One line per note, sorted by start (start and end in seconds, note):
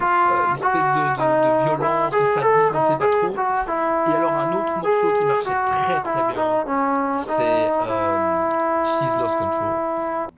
0.00 0.58 F4
0.62 1.18 F#4
1.18 1.79 D#4
1.81 2.12 E4
2.12 2.41 G#4
2.41 2.72 A4
2.73 3.00 D#4
3.00 3.30 G#4
3.36 3.67 F#4
3.67 4.83 E4
4.83 5.44 G#4
5.44 6.04 F#4
6.04 6.35 E4
6.35 6.66 D#4
6.66 7.26 C#4
7.28 7.88 D#4
7.88 10.29 E4